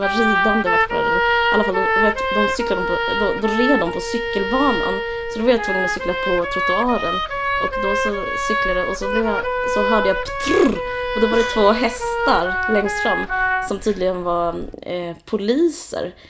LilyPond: \new Staff \with { instrumentName = "oboe" } { \time 4/4 \tempo 4 = 140 g'4. a'8 ais'2 | a'4 c''4 ais'2 | a'4 ais'2.~ | ais'4 gis'4 c''4 cis''4 |
dis''4 cis''4 c''4 cis''4~ | cis''4 b'8 ais'8 b'2 | cis''4 b'2. | ais'4 fis'4 gis'4 fis'4 | }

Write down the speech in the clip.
var ridande vaktparaden, i alla fall, då, det- de cyklade på, då, då red de på cykelbanan. Så då var jag tvungen att cykla på trottoaren. Och då så cyklade och så, blev jag, så hörde jag ptrr, och då var det två hästar längst fram som tydligen var eh, poliser.